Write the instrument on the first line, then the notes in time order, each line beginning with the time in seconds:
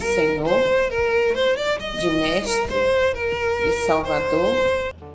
violin
0.00 A#4
0.45 C5
0.90 A#4
1.34 C5
1.56 D5
1.79 D#5
2.45 A#4
2.69 C5
3.14 A#4
4.04 C5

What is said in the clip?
Senhor, de Mestre, de Salvador,